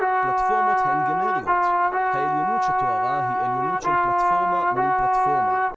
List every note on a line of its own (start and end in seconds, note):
0.00 1.43 F#4
1.47 1.92 F4
1.92 3.83 F#4
3.84 4.76 F4
4.76 5.71 F#4